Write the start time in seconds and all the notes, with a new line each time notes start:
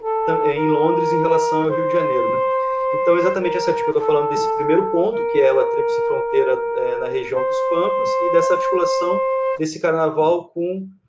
0.00 A4
0.54 A#4
1.68 C5
3.38 A#4
3.96 A4
5.07 A#4
7.32 C5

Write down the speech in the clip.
em Londres em relação ao Rio de Janeiro, né? Então, exatamente essa artigo eu estou falando desse primeiro ponto, que é a tríplice fronteira é, na região dos Pampas, e dessa articulação desse carnaval com